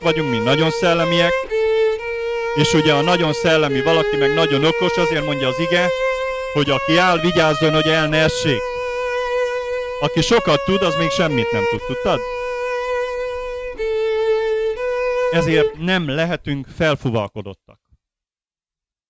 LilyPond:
\new Staff \with { instrumentName = "violin" } { \time 4/4 \tempo 4 = 122 ais'2 c''4 a'4 | ais'2.~ ais'8 gis'8~ | gis'4. ais'4 c''4.~ | c''4. cis''4 dis''4.~ |
dis''8 b'2.~ b'8~ | b'4 cis''2 ais'4 | b'1 | a'2 b'4. a'8 | }